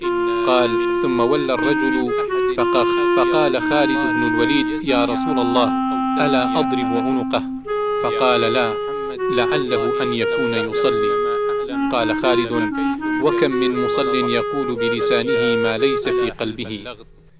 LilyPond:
\new Staff \with { instrumentName = "clarinet" } { \time 4/4 \tempo 4 = 118 f'2. dis'4 | gis'8 fis'8 f'2 dis'4~ | dis'4. cis'8 c'2~ | c'2. gis'4~ |
gis'2 fis'4 gis'4 | ais'4 gis'2 cis'8 dis'8 | f'8 dis'8 cis'8 dis'8 f'8 fis'8 gis'4~ | gis'4 ais'8 gis'8 ais'4 gis'8 fis'8 | }